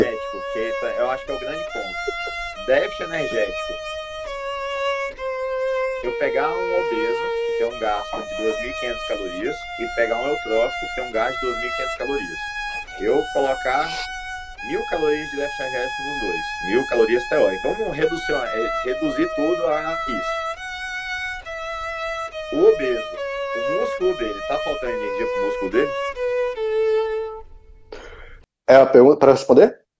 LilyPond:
\new Staff \with { instrumentName = "violin" } { \time 4/4 \tempo 4 = 70 cis''4. dis''8 f''4 dis''4~ | dis''4 cis''4 c''4 ais'4~ | ais'4 dis''2 f''4~ | f''4 e''4 gis''4 fis''4~ |
fis''4 gis''2.~ | gis''4 fis''8 e''8 dis''4 e''4 | fis''4 e''4 dis''4 cis''4 | dis''4 b'4 cis''8 b'8 a'4 | }